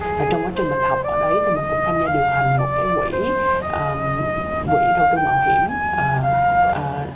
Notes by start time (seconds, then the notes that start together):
0.00 G#4
0.55 C5
1.03 D5
1.54 D#5
2.06 F5
2.57 D5
3.11 C5
3.61 D#5
4.66 F5
5.15 G5
5.68 G#5
6.22 F5